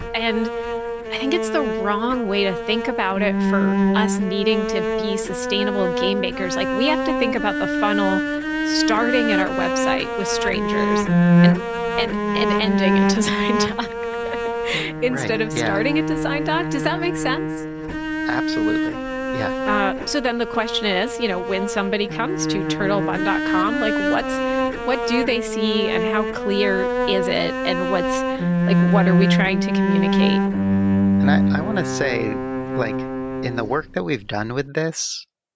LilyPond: \new Staff \with { instrumentName = "cello" } { \time 4/4 \tempo 4 = 57 ais4 a4 ais4 g4 | a4 b4 c'4 d'4 | dis'8 d'8 c'8 ais8 gis8 f8 ais8 gis8 | g8 gis8 ais4 dis2~ |
dis4 dis'4 c'4 ais4~ | ais4 dis4 dis'8 d'8 c'8 ais8 | a4 b4 c'4 f4 | g4 g,4 c2 | }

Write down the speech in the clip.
And I think it's the wrong way to think about it for us needing to be sustainable game makers. Like we have to think about the funnel starting at our website with strangers and and ending a Design Doc instead Right, of yeah. starting a Design Doc. Does that make sense? absolutely yeah Uh, so then the question is, you know, when somebody comes to turtlebun.com, like what's what do they see and how clear is it and what's like what are we trying to communicate? And I, I want to say, like, in the work that we've done with this,